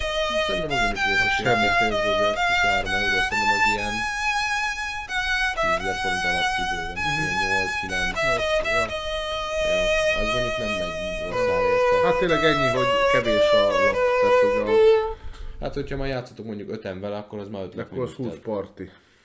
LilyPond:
\new Staff \with { instrumentName = "violin" } { \time 4/4 \tempo 4 = 127 dis''4. f''8 g''4 f''4 | dis''4 f''4 fis''4 a''4 | gis''2~ gis''8. fis''4 e''16~ | e''16 fis''2~ fis''8 gis''4~ gis''16~ |
gis''8. fis''8 e''8 dis''8 e''8 dis''4~ dis''16~ | dis''1 | b'2 e''4 cis''4 | d''4 cis''8 b'4. a'4 | }